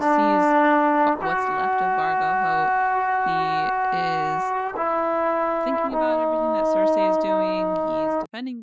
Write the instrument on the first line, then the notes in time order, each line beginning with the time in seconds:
trombone
0.00 D4
1.21 F#4
4.76 E4
5.91 D#4